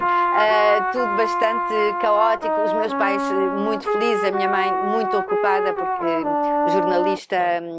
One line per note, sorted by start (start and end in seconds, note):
0.00 0.48 F4
0.48 0.96 F#4
0.96 2.40 F4
2.41 2.87 D#4
2.87 3.83 C#4
3.85 4.32 G#4
4.32 5.28 F#4
5.28 5.76 G#4
5.76 6.00 F#4
6.00 6.22 E4
6.22 7.18 D4